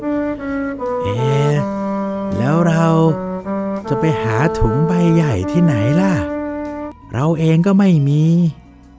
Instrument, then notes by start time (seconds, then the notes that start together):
bassoon
0.00 D4
0.37 C#4
0.78 B3
1.15 A3
1.53 G3
3.05 F#3
3.43 G3
3.83 A3
5.40 D4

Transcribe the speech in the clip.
เอ๊แล้วเราจะไปหาถุงใบใหญ่ที่ไหนล่ะเราเองก็ไม่มี